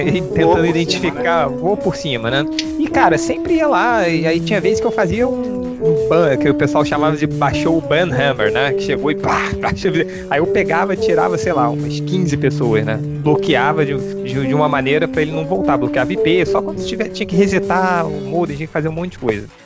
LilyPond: \new Staff \with { instrumentName = "tuba" } { \time 4/4 \tempo 4 = 104 fis8 gis8 ais8 fis8 b4 cis'4 | dis'4 e'2 e4 | a4 b4 a4 d'4 | d4 d'8 cis'8 b8 a8 g4~ |
g4 fis4 g4 a4 | d2. g4~ | g4 c'4. cis'8 d'4 | a8 g8 fis4 g2 | }